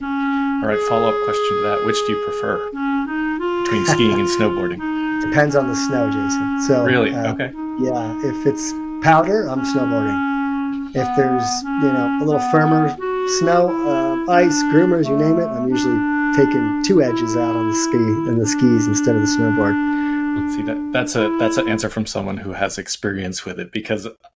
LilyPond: \new Staff \with { instrumentName = "clarinet" } { \time 4/4 \tempo 4 = 88 cis'4 gis'2. | cis'8 dis'8 f'2 dis'4 | cis'2. dis'4~ | dis'2 cis'2 |
b4 cis'4 b4 fis'4 | e'4 d'4 a4 d'4~ | d'4 e'2 d'4~ | d'2. e'4 | }